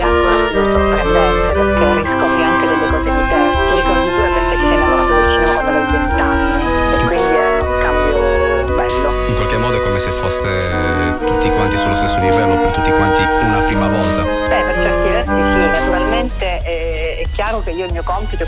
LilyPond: <<
  \new Staff \with { instrumentName = "flute" } { \time 4/4 \tempo 4 = 118 d''4 dis''4 d''2 | c''2 g''2 | a''2 g''2~ | g''4 gis''4 fis''8 e''8 dis''4 |
cis''4 dis''2.~ | dis''2 fis''4 f''4~ | f''4 g''2 dis''4 | c''4 d''4 b'4 c''4 | }
  \new Staff \with { instrumentName = "oboe" } { \time 4/4 ais'4. c''4. b'4 | g'2 c''2~ | c''4 d''2 c''4 | ais'4 dis''4 cis''4 b'4 |
cis''4 b'2.~ | b'4 fis'4 b'2 | ais'1 | gis'2 g'2 | }
  \new Staff \with { instrumentName = "clarinet" } { \time 4/4 f'4 g'4 a'4 g'8 f'8 | e'2~ e'8 f'8 g'8 e'8 | f'2. dis'8 d'8 | e'2 fis'2~ |
fis'1~ | fis'4 dis'8 d'8 dis'2 | d'4 dis'2.~ | dis'4 f'4 d'4 dis'4 | }
  \new Staff \with { instrumentName = "bassoon" } { \time 4/4 ais8 a8 g4 f4 g4 | c2 c'8 d'8 e'8 c'8 | f'8 e'8 d'8 c'8 ais4 c'4 | cis'4 b4 ais4 b4 |
ais4 b2.~ | b4 b,4 ais4 gis4 | ais4 dis2 g4 | gis4 f4 g4 c4 | }
>>